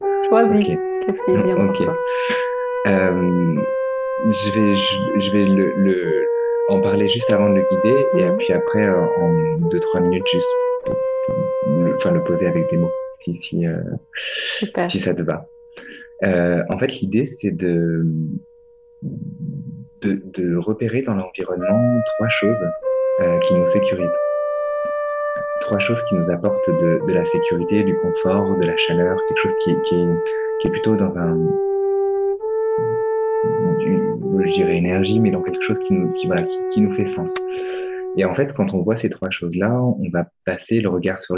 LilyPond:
\new Staff \with { instrumentName = "horn" } { \time 4/4 \tempo 4 = 50 g'8 fis'8 b'2 c''4~ | c''4 ais'4 c''4 ais'4 | a'8 b'8 c''2 ais'4~ | ais'1~ |
ais'2 dis''4 c''4 | d''2 c''8 ais'8 a'4~ | a'2 g'4 a'4~ | a'8 g'8 fis'2. | }